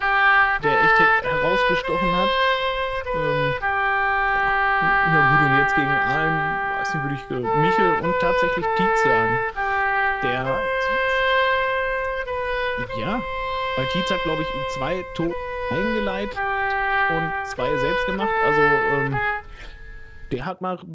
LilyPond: \new Staff \with { instrumentName = "oboe" } { \time 4/4 \tempo 4 = 99 g'4 a'4 b'4 c''4~ | c''4 b'4 g'2~ | g'1~ | g'16 a'4 b'4 a'4. g'16~ |
g'4~ g'16 c''2~ c''8.~ | c''16 b'4 c''2~ c''8.~ | c''4~ c''16 b'4.~ b'16 g'4~ | g'4 b'4 a'4. gis'8 | }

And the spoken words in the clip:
der echt herausgestochen hat. Ähm, ja, ja gut, und jetzt gegen Aalen, weiß nicht, würde ich äh, Michel und tatsächlich Tietz sagen. Der. Ja, Tietz? Ja, weil Tietz hat, glaube ich, zwei Tore eingeleitet und zwei selbst gemacht. Also, ähm, der hat mal